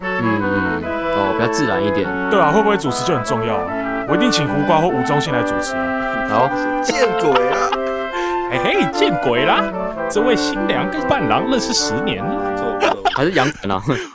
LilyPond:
<<
  \new Staff \with { instrumentName = "flute" } { \time 4/4 \tempo 4 = 148 cis''4 b'4 e''4 cis''4 | b'4 a'2 b'4 | cis''8 d''8 e''4 d''4 g''4 | fis''4 d''4 e''4. f''8 |
g''4 f''2 e''4 | a''4 g''4 f''4 e''4 | d''8 c''8 b'8 c''8 b'4 c''8 b'8 | a'2 g'2 | }
  \new Staff \with { instrumentName = "oboe" } { \time 4/4 a'8 gis'8 fis'4 b'4. a'8~ | a'8 gis'8 fis'2 e'4~ | e'4 a'8 g'8 fis'4 b'4 | a'4 g'2.~ |
g'4 c''4 d''4 c''4~ | c''4 d''8 e''8 a'8 b'8 c''8 b'8 | a'8 g'8 fis'4 g'2~ | g'4 fis'4 d'2 | }
  \new Staff \with { instrumentName = "clarinet" } { \time 4/4 fis'8 e'8 dis'4 e'2~ | e'8. d'16 cis'2 b4 | a8 b8 cis'4 d'2 | c'4 d'4 c'2 |
d'4 a'4 g'2 | f'4. e'8 f'8 d'8 e'4 | a4 d'2 c'8 d'8 | e'4 d'8 c'8 ais2 | }
  \new Staff \with { instrumentName = "bassoon" } { \time 4/4 fis4 b8 a8 gis8 e8 a4 | e4 fis2 gis4 | a4 a,4 d4 g4 | a4 b4 c'2 |
b4 a4 b4 c'4 | f'4 b8 cis'8 d'4 a8 g8 | fis8 e8 d4 g8 fis8 e8 d8 | c4 d4 g,2 | }
>>